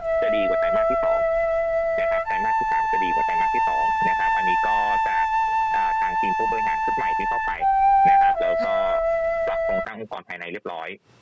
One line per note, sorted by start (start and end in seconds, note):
0.00 2.24 E5
2.24 7.56 A5
7.59 8.34 G5
8.34 9.85 E5